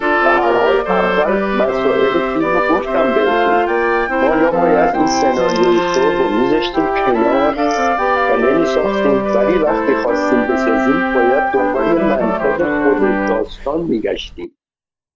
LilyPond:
<<
  \new Staff \with { instrumentName = "flute" } { \time 4/4 \tempo 4 = 143 d''1 | e''4.~ e''16 d''4 e''4 f''16~ | f''8. g''2 f''4 g''16~ | g''8. a''2.~ a''16 |
g''4 a''8 g''8 f''4 g''8 f''8 | e''4 d''2 c''4 | d''4 e''4 g''2 | e''4 d''8 c''8 b'8 c''8 b'4 | }
  \new Staff \with { instrumentName = "oboe" } { \time 4/4 a'4 ais'4 c''4 b'4 | c''4.~ c''16 d''4 c''4~ c''16~ | c''8. d''4 c''8 ais'8 a'4 c''16~ | c''1~ |
c''8 d''8 e''4 d''2~ | d''8 c''4. b'4 a'4 | g'1 | c''8 b'8 a'8 g'8 fis'4 g'4 | }
  \new Staff \with { instrumentName = "clarinet" } { \time 4/4 f'4. g'8 a'4 g'4~ | g'2.~ g'8. f'16~ | f'4.~ f'16 e'4 c'4 e'16~ | e'8. f'2.~ f'16 |
g'4 e'4 a'4 g'4~ | g'2. e'4 | d'4 c'2~ c'8 d'8 | e'4 a4 d'2 | }
  \new Staff \with { instrumentName = "bassoon" } { \time 4/4 d'8 c'8 ais4 fis4 g4 | c4 c'8. b4 c'4 a16~ | a8. ais4 c'4 f4 c16~ | c8. f2~ f16 f'4 |
e'4 cis'4 d'8 c'8 b4 | c'4 g2 a4 | b4 c'2~ c'8 b8 | a8 g8 fis8 e8 d4 g4 | }
>>